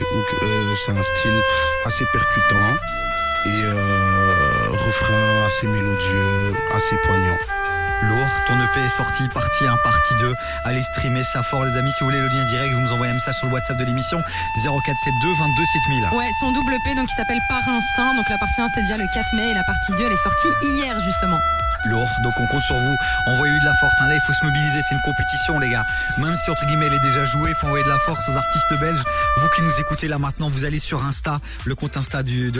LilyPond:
\new Staff \with { instrumentName = "oboe" } { \time 4/4 \tempo 4 = 64 b'4 c''4 d''4 e''4 | d''4 c''4 b'4 a'4 | g'2 d''4 e''4~ | e''2.~ e''16 a''8.~ |
a''2~ a''16 g''4.~ g''16~ | g''16 fis''4 d''4 e''4 fis''8.~ | fis''1 | e''4. d''8 e''4 d''4 | }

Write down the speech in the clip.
ou euh, c'est un style assez percutant et euh, refrain assez mélodieux, assez poignant. Lourd. Ton EP est sorti, partie 1, partie 2. Allez streamer ça fort, les amis. Si vous voulez le lien direct, vous nous envoyez un message sur le WhatsApp de l'émission 0472 22 7000. Ouais, son double P, donc il s'appelle Par Instinct. Donc la partie 1, c'était déjà le 4 mai et la partie 2, elle est sortie hier, justement. lourd. Donc on compte sur vous. Envoyez-lui de la force. hein. Là, il faut se mobiliser. C'est une compétition, les gars. Même si entre guillemets elle est déjà jouée, il faut envoyer de la force aux artistes belges. Vous qui nous écoutez là maintenant, vous allez sur Insta, le compte Insta du, de